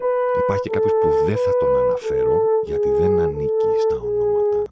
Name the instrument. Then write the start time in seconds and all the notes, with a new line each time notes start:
horn
0.00 B4
0.67 A4
1.32 B4
2.02 A4
2.66 G#4
3.33 A4
3.99 G#4